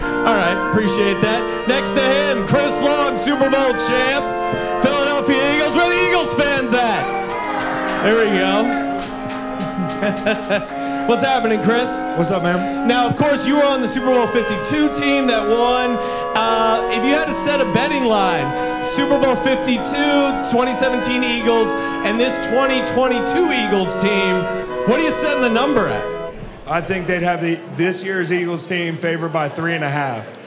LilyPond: <<
  \new Staff \with { instrumentName = "flute" } { \time 4/4 \tempo 4 = 73 ais'8 c''8 d''4 dis''4 f''4 | g''4 f''8 dis''8 d''2~ | d''4 dis''4 f''4 dis''4~ | dis''4 f''4 fis''4 f''8 fis''8 |
gis''2 f''2 | fis''4 ais''4 fis''4 gis''4 | fis''4. gis''4. e''4 | fis''4 e''4 dis''4 cis''8 dis''16 e''16 | }
  \new Staff \with { instrumentName = "oboe" } { \time 4/4 f'4 ais'2. | dis''8 d''8 c''4 ais'2~ | ais'4 gis'2.~ | gis'1~ |
gis'4 c''4 cis''2~ | cis''2 b'2 | ais'4 b'4 cis''4 gis'4 | fis'8 gis'8 ais'4 b'2 | }
  \new Staff \with { instrumentName = "clarinet" } { \time 4/4 d'8 dis'8 f'4 g'4 f'4 | dis'4 f'2.~ | f'4 dis'4 cis'4 c'4~ | c'4 cis'4 dis'4 cis'4 |
dis'4 gis'2. | fis'4 e'4 dis'4 e'8 dis'8 | cis'4 dis'4 e'4. dis'8 | cis'4 fis'2 gis'4 | }
  \new Staff \with { instrumentName = "bassoon" } { \time 4/4 ais,4 ais8 a8 g4 d4 | c8 ais8 a4 ais2~ | ais4 c'4 cis'4 gis4~ | gis4 cis'4 c'4 cis'4 |
c'4 gis4 cis'4 b4 | ais4 fis4 b4 e4 | e'4 dis'4 cis'4. b8 | ais8 gis8 fis4 b4 e4 | }
>>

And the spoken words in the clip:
All right. Appreciate that. Next to him, Chris Long, Super Bowl champ. Philadelphia Eagles. Where the Eagles fans at? There we go. What's happening, Chris? What's up, man? Now, of course, you were on the Super Bowl 52 team that won. Uh, if you had to set a betting line, Super Bowl 52, 2017 Eagles, and this 2022 Eagles team, what are you setting the number at? I think they'd have the this year's Eagles team favored by three and a half